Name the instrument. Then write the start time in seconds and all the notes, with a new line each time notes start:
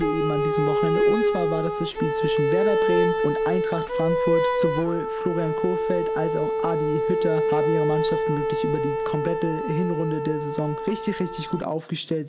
violin
0.00 G#4
1.95 A4
3.88 B4
4.84 A4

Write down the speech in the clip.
wir eben an diesem Wochenende. Und zwar war das das Spiel zwischen Werder Bremen und Eintracht Frankfurt. Sowohl Florian Kohfeldt als auch Adi Hütter haben ihre Mannschaften wirklich über die komplette Hinrunde der Saison richtig, richtig gut aufgestellt.